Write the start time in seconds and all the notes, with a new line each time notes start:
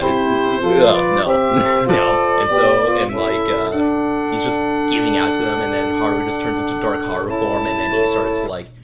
0.00 C4 E4 G4 C5
0.61 F3 F4 A4
0.92 B4 D5
1.23 C4 G4 C5 E5
1.85 F4 A4 D5
2.46 B3 G4 D5
2.82 F4
3.08 C#4 E4 A4 E5
3.71 D4 F#5
7.25 C#4 E4 A5
7.89 A3 C#5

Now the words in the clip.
It, uh, no, no. And so, and like, uh, he's just giving out to them, and then Haru just turns into Dark Haru form, and then he starts to, like,